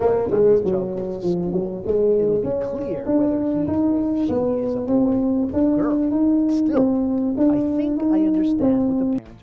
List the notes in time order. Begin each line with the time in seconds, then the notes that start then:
0.00 A#3
0.31 G#3
0.64 F#3
1.22 F3
1.52 F#3
1.86 G#3
2.43 C#4
3.05 D4
3.67 D#4
4.29 B3
4.87 C4
5.53 D4
6.10 D#4
6.73 C4
7.37 D4
7.96 D#4
8.60 C4